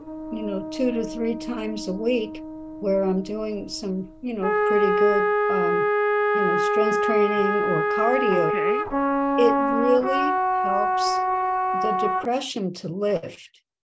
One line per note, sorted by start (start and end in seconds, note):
0.00 4.42 D#4
4.42 8.86 G#4
8.90 10.01 C#4
10.01 12.23 F#4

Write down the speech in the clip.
you know, two to three times a week, where I'm doing some, you know, pretty good, um, you know, strength training or cardio, okay. it really helps the depression to lift.